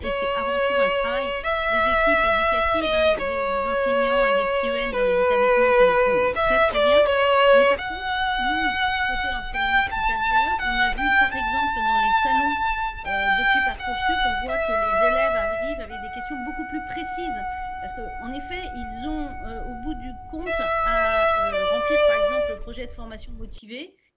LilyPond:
\new Staff \with { instrumentName = "violin" } { \time 4/4 \tempo 4 = 85 cis''2 e''2 | dis''8 cis''2~ cis''8 b'4~ | b'4 e''8 d''8 cis''4 fis''4~ | fis''4. g''8 a''4 fis''8 g''8 |
a''2~ a''8 g''4 fis''8~ | fis''8 e''2 fis''4.~ | fis''1~ | fis''4 e''4. d''4. | }